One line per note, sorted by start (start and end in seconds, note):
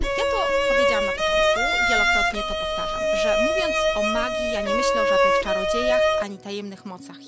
0.02 1.17 C#5
1.17 1.55 D#5
1.55 2.33 F5
2.34 4.65 D#5
4.65 5.43 C#5
5.45 6.23 D#5